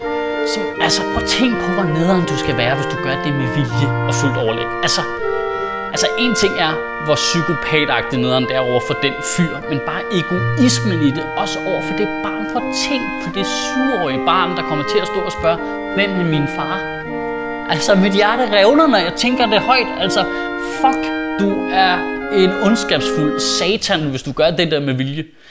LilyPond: <<
  \new Staff \with { instrumentName = "oboe" } { \time 4/4 \tempo 4 = 81 f''4 dis''4 d''8 c''4.~ | c''4 ais'4 d''4 e''4 | f''4 d''2 c''4 | f''4 d''2 g''4~ |
g''4 gis''4 g''4 dis''4~ | dis''4 f''4 g''4 f''4~ | f''2 a''4 f''4 | g''4 gis''4 f''4 dis''4 | }
  \new Staff \with { instrumentName = "trumpet" } { \time 4/4 ais'1 | a'4 f'4 ais'2 | c''4 ais'2 c''4~ | c''4 ais'2.~ |
ais'4 c''4 d''4 c''4~ | c''4 ais'2.~ | ais'2 c''4 ais'4~ | ais'4 gis'2. | }
  \new Staff \with { instrumentName = "saxophone" } { \time 4/4 d'4 dis'4 f'4 g'4 | f'8 dis'8 d'4 f'4 g'4 | f'1~ | f'2. dis'4~ |
dis'2 d'4 g'4 | gis'4 d'4 dis'4 d'4~ | d'2 dis'4 f'4 | dis'2 cis'4 c'4 | }
  \new Staff \with { instrumentName = "tuba" } { \time 4/4 ais8 a8 g4 f4 dis4 | f4 ais,4 ais4 a8 g8 | a4 ais2 a4~ | a4 ais4 ais,4 dis4 |
dis'4 c'4 b4 c'4 | gis4. g8 f8 dis8 ais4~ | ais2 c'4 d'4 | dis'4 c'4 cis'4 gis4 | }
>>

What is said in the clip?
Som, altså, prøv at tænk på, hvor nederen du skal være, hvis du gør det med vilje og fuldt overlæg. Altså, Altså en ting er, hvor psykopatagtig nederen der er over for den fyr, men bare egoismen i det, også over for det barn. Prøv at tænk på det syvårige barn, der kommer til at stå og spørge, hvem er min far? Altså mit hjerte revner, når jeg tænker det højt. Altså fuck, du er en ondskabsfuld satan, hvis du gør det der med vilje.